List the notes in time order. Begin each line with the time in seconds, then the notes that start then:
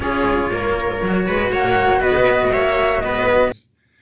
0.00 C#4 F4 G#4 C#5
0.50 A#3 A#4
1.02 F#3 F#4
1.27 G#3 B4
1.51 A#3 C#5 F#5
2.00 B3 B4 D#5
2.51 A#3 C#5 E5
3.00 B3 B4 D#5